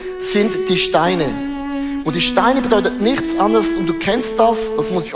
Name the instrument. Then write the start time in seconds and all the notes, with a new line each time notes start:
viola
0.00 F#4
1.04 C#4
2.06 B3
3.03 E4
4.08 A3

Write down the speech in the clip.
sind die Steine. Und die Steine bedeutet nichts anderes, und du kennst das, das muss ich